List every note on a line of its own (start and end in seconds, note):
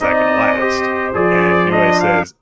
0.00 1.14 C4
0.00 0.56 D#4
0.00 0.56 D5
0.00 1.12 D#5
0.56 1.14 G4
0.56 2.24 C5
1.14 2.24 F3
1.14 1.69 G#4
1.14 1.71 D5
1.69 2.24 D4
1.69 1.99 D#5
2.00 2.24 F5